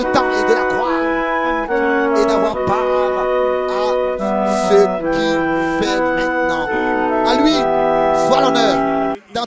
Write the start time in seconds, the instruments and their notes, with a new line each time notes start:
0.00 bassoon D#4, clarinet F#4 F#5, flute B4
0.84 clarinet E4 G#5, bassoon E4
1.67 bassoon A#3, clarinet C#4 F#5, flute C#5
2.09 clarinet E5
2.51 bassoon B3, clarinet F#4 D#5, flute B4
4.18 bassoon G3, clarinet B3 E5
4.60 bassoon F#3
4.98 bassoon E3, clarinet E4 G5
5.82 bassoon B3, clarinet F#5
6.66 bassoon B2, clarinet D#4, flute A4
7.09 clarinet E5
7.48 bassoon E3, clarinet B3, flute G4
8.35 clarinet C#4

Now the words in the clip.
temps et de la croire et d'avoir part à ce qu'il fait maintenant. À lui, soit l'honneur dans